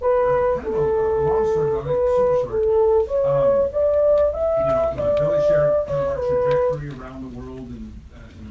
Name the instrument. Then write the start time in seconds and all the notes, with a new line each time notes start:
horn
0.01 B4
0.63 A4
1.85 B4
2.49 A4
3.07 C#5
3.72 D5
4.33 E5
4.97 D5
5.87 C#5
6.16 B4